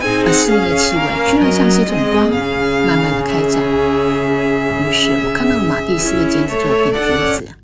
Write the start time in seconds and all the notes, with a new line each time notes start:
0.00 C4 D#4 G#4 G#5
0.26 F#5
0.47 C#4 F5
0.93 A#3 A#4
1.40 F#3 D#5
1.85 G#3 C4 G#4
2.29 C#3 C#4 F5
3.28 E5
6.02 C#4 E4
6.47 A3 A4 C#5
6.92 D4 D5 F#5
7.18 C#4